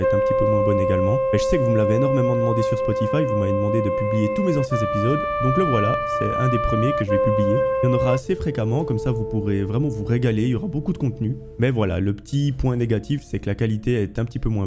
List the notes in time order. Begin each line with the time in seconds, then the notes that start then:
0.00 C5
4.69 D5
7.06 C5
8.20 A4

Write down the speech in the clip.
est un petit peu moins bonne également. Mais je sais que vous me l'avez énormément demandé sur Spotify, vous m'avez demandé de publier tous mes anciens épisodes. Donc le voilà, c'est un des premiers que je vais publier. Il y en aura assez fréquemment, comme ça vous pourrez vraiment vous régaler, il y aura beaucoup de contenu. Mais voilà, le petit point négatif, c'est que la qualité est un petit peu moins